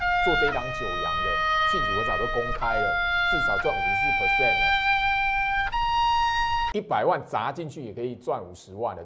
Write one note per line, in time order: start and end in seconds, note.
0.00 0.51 F5
0.51 2.58 D#5
2.60 3.63 F5
3.63 5.70 G5
5.72 6.72 A#5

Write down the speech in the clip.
做这一档九阳的讯息我早都公开了，至少赚五十四 percent 了，一百万砸进去也可以赚五十万了。